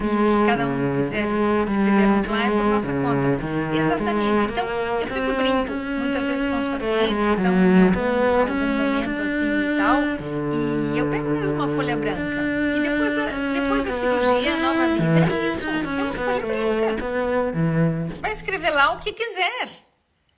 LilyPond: \new Staff \with { instrumentName = "cello" } { \time 4/4 \tempo 4 = 106 gis4 cis4 gis4 g4 | gis4 cis4 dis4 gis4 | ais4 c'4 cis'2 | a8 gis8 fis4 b4 cis'4 |
d'2 d2~ | d4. d'2 cis'8~ | cis'8 b4 e'4 e8 e'8 dis'8 | cis'8 b8 a4 b4 e4 | }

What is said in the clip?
e o que cada um quiser, o que escrevermos lá é por nossa conta. Exatamente. Então, eu sempre brinco muitas vezes com os pacientes que estão em algum, algum momento assim e tal, e eu pego mesmo uma folha branca. E depois da, depois da cirurgia, nova vida, é isso, é uma folha branca. Vai escrever lá o que quiser.